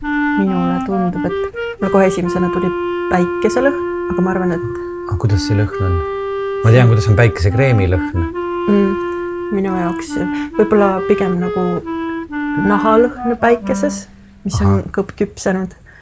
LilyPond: \new Staff \with { instrumentName = "clarinet" } { \time 4/4 \tempo 4 = 137 d'4 c'4 ais8 d'8 g'8 ais'8 | g'4 f'2.~ | f'1 | d'4 g'2.~ |
g'4 c'4 d'8 e'8 f'4~ | f'2 e'4 d'4 | e'8 f'8 g'4 gis'4 e'4 | d'2 b8 a8 g4 | }